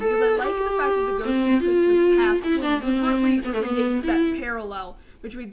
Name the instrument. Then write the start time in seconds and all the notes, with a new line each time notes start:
viola
0.00 A4
0.42 G4
1.24 C4
1.60 F4
2.43 E4
2.61 D4
2.81 C4
3.44 B3
3.53 A3
3.62 B3
4.03 E4